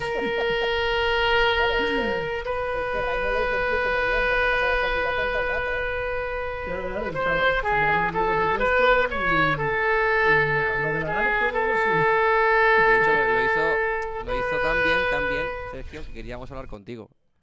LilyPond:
\new Staff \with { instrumentName = "oboe" } { \time 4/4 \tempo 4 = 122 ais'1~ | ais'4 b'2.~ | b'1~ | b'2~ b'8 c''4 gis'8~ |
gis'8 a'4 b'4 cis''4 a'8~ | a'2~ a'8 gis'4 a'8~ | a'1~ | a'4 b'2. | }